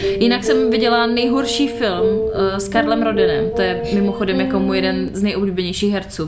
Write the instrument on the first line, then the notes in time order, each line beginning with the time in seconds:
tuba
0.00 G3
0.43 A3
1.17 A#3
1.97 A3
2.33 G3
2.73 D4
3.14 A3
3.51 A#3
4.30 C4